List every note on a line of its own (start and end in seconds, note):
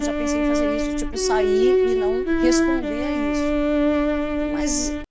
0.00 1.11 D4
1.14 2.26 F#4
2.26 2.82 E4
2.82 5.04 D4